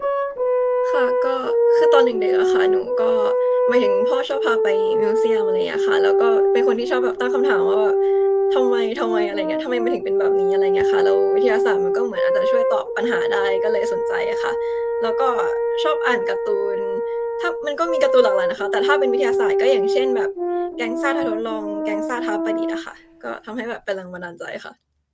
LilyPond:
\new Staff \with { instrumentName = "horn" } { \time 4/4 \tempo 4 = 84 cis''8 b'4. ais'4 fis'4 | b'2 a'2 | g'4. fis'8 g'2~ | g'8 f'8 dis'8 f'8 g'2~ |
g'4 c''4 ais'2~ | ais'1~ | ais'4 c''4 g'2~ | g'8 f'8 e'4 dis'4 e'4 | }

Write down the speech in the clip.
ค่ะ ก็คือตอนเด็กๆอะค่ะ หนูก็หมายถึงพ่อชอบพาไปมิวเซียม อะไรเงี้ยค่ะ แล้วก็เป็นคนที่ชอบแบบตั้งคำถามว่าแบบทำไม ทำไม อะไรเงี้ย ทำไมมันถึงเป็นแบบนี้ อะไรเงี้ยค่ะ แล้ววิทยาศาสตร์มันก็เหมือนอาจจะช่วยตอบปัญหาได้ ก็เลยสนใจอะค่ะแล้วก็ชอบอ่านการ์ตูนถ้า มันก็มีการ์ตูนหลากหลายนะคะ แต่ถ้าเป็นวิทยาศาสตร์ก็อย่างเช่น แบบแก๊งซ่าท้าทดลอง แก๊งซ่าท้าประดิษฐ์อะค่ะ ก็ทำให้แบบเป็นแรงบันดาลใจค่ะ